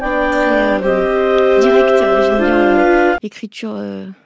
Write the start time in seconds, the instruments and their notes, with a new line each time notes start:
0.00 bassoon B3, viola D4, clarinet D5 G5
0.79 bassoon C4, viola G4, clarinet C5
0.86 clarinet D#5
1.62 clarinet E5
2.37 bassoon D4, viola F4, clarinet F5
2.76 clarinet B4